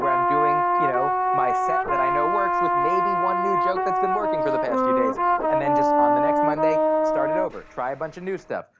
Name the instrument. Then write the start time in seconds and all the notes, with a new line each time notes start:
trombone
0.00 F4
0.92 F#4
1.87 F4
3.75 F#4
4.20 D#4
4.68 C4
5.16 F4
5.41 D#4
5.62 D4
6.56 D#4